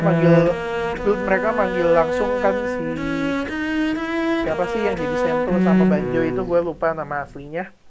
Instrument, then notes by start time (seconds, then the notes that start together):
cello
0.00 E3
0.46 A#3
0.97 B3
2.97 C#4
3.48 D#4
3.95 E4
4.49 A#3
4.97 B3
5.49 F#3
5.97 B2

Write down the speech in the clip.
manggil Build mereka manggil langsung kan si siapa sih yang jadi Sento sama Banjo itu? Gue lupa nama aslinya.